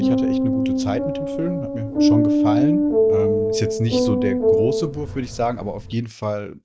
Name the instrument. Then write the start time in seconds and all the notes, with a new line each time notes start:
tuba
0.00 C4
0.95 C#4
1.94 D4
2.90 A3
3.91 B3
4.40 A3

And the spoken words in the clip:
Ich hatte echt eine gute Zeit mit dem Film, hat mir schon gefallen. Ähm, ist jetzt nicht so der große Wurf, würde ich sagen, aber auf jeden Fall,